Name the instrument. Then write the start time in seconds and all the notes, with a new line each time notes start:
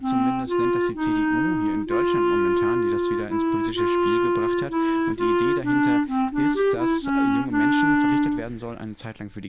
clarinet
0.00 C4
0.46 F4
0.93 D#4
1.86 F4
3.27 E4
3.74 F4
4.68 E4
5.16 F4
5.62 D4
6.06 C4
6.32 D4
6.55 G4
6.76 E4
7.00 C#4
7.49 D4